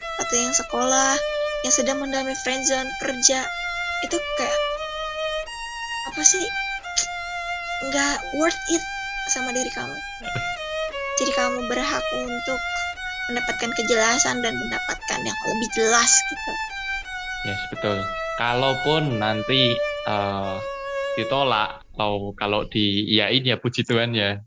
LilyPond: \new Staff \with { instrumentName = "violin" } { \time 4/4 \tempo 4 = 88 e''4 d''2 g''4~ | g''4 f''4 d''4 dis''4 | ais''4 g''4 f''2 | g''2. f''8 dis''8 |
cis''4 dis''4 f''4 fis''4 | f''4 fis''4 a''4 g''4 | a''8 g''8 fis''4 e''4 fis''4 | d''2 cis''2 | }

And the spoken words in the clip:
atau yang sekolah yang sedang mendalami friendzone kerja itu kayak apa sih nggak worth it sama diri kamu. Jadi kamu berhak untuk mendapatkan kejelasan dan mendapatkan yang lebih jelas gitu. Yes, betul. Kalaupun nanti eh, ditolak atau kalau diiyain ya puji Tuhan ya.